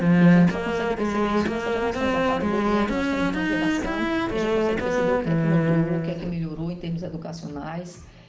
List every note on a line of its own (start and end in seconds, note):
0.00 0.48 F3
0.50 0.97 A#3
0.97 1.45 G#3
1.46 1.94 A#3
1.94 2.41 C4
2.41 2.89 G#3
2.89 3.33 C#4
3.33 3.81 D#4
3.85 4.29 E4
4.29 4.77 A3
4.80 5.24 B3
5.24 6.20 E3